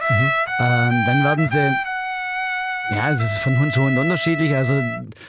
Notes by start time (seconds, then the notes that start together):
0.00 E5
0.46 F#5
0.90 G5
1.37 E5
1.50 G5
1.85 F#5
3.18 E5